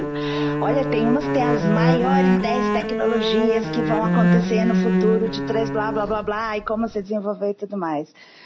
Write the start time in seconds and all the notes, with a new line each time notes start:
0.00 D3
1.21 C#3
1.39 D3
1.60 E3
1.99 F#3
2.40 G#3
2.82 A3
3.63 D#3
4.02 F3
4.44 F#3
5.24 C#3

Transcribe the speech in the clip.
Olha, tem umas tem as maiores 10 tecnologias que vão acontecer no futuro de três blá blá blá blá e como se desenvolver e tudo mais.